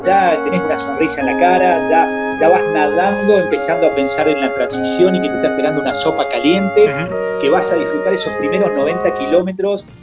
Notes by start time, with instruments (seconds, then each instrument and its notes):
0.00 tuba A#3, trombone C#4, horn A#4, trumpet F#5
1.18 tuba C4, trombone D#4, horn G#4, trumpet G#5
2.37 tuba G#3, trombone G#4, horn C5
3.50 tuba C#4, horn C#5, trumpet F5
4.71 tuba C4, horn D#5, trumpet F#5
5.88 tuba C#4, horn C#5, trumpet F5
7.08 tuba F#3, trombone A#4, trumpet D#5
8.24 tuba G#3, trombone G#4, horn C5
8.87 trombone F#4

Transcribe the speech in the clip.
Ya tenés una sonrisa en la cara, ya, ya vas nadando, empezando a pensar en la transición y que te está esperando una sopa caliente, que vas a disfrutar esos primeros 90 kilómetros